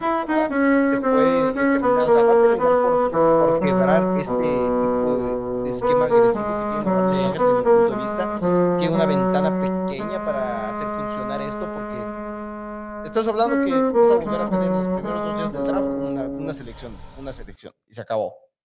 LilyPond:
\new Staff \with { instrumentName = "bassoon" } { \time 4/4 \tempo 4 = 116 e'8 dis'8 cis'4 c'4 cis'8 b8 | ais4 b4 e4 fis4~ | fis16 b,2. b8 ais16~ | ais16 gis4 fis4 b8 ais8 gis8.~ |
gis16 f4 fis2 gis8.~ | gis1~ | gis2 cis'8 c'8 ais8 gis8 | fis4 gis4 cis2 | }